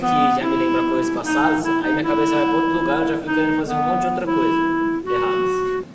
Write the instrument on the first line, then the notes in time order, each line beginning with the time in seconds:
clarinet
0.01 B3
0.40 E4
1.23 D#4
1.62 E4
1.81 D#4
2.01 E4
3.23 D#4
3.64 B3
4.23 E4
5.02 F#4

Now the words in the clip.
que já me lembra coisas passadas, aí minha cabeça vai para outro lugar, eu já fico querendo fazer um monte de outra coisa erradas.